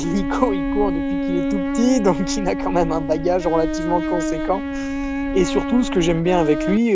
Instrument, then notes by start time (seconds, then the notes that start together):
viola
0.00 C#4
3.39 D#4
4.50 C#4
6.25 D#4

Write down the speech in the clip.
Nico, il court depuis qu'il est tout petit, donc il a quand même un bagage relativement conséquent. Et surtout, ce que j'aime bien avec lui,